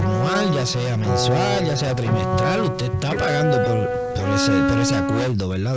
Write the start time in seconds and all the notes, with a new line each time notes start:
0.00 F#3
1.05 B2
2.07 F#3
3.15 B3
4.21 C#4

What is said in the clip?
anual, ya sea mensual, ya sea trimestral, usted está pagando por, por, ese, por ese acuerdo, ¿verdad?